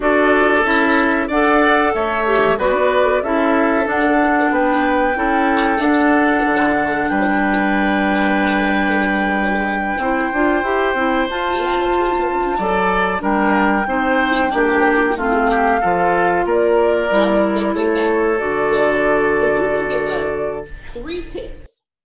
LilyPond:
<<
  \new Staff \with { instrumentName = "flute" } { \time 4/4 \tempo 4 = 93 d''4 e''4 fis''4 e''4 | d''4 e''4 fis''4 g''4~ | g''4 fis''2 g''4~ | g''1~ |
g''4. a''2~ a''8~ | a''8 g''2. f''8~ | f''4. d''2 cis''8~ | cis''8 d''2.~ d''8 | }
  \new Staff \with { instrumentName = "oboe" } { \time 4/4 a'2 d''4 cis''4 | b'4 a'2 b'4 | a'2. b'4~ | b'2.~ b'8 c''8~ |
c''2.~ c''8 d''8~ | d''8 ais'4 c''4 g'4 f'8 | g'8 a'4 ais'2 a'8~ | a'1 | }
  \new Staff \with { instrumentName = "clarinet" } { \time 4/4 fis'4 e'4 a'4. g'8 | fis'4 e'4 d'2 | e'4 d'2.~ | d'2.~ d'8 e'8 |
f'8 g'8 e'8 f'2 a'8~ | a'8 d'4 dis'4 d'4 c'8~ | c'8 f'2 e'4.~ | e'8 fis'2.~ fis'8 | }
  \new Staff \with { instrumentName = "bassoon" } { \time 4/4 d'4 cis'4 d'4 a4 | b4 cis'4 d'4 b4 | cis'4 d'4 d4 g4~ | g2.~ g8 c'8 |
d'8 e'8 c'8 f'2 fis8~ | fis8 g4 c'4 ais4 a8~ | a8 f4 ais4 g4 a8~ | a8 d2.~ d8 | }
>>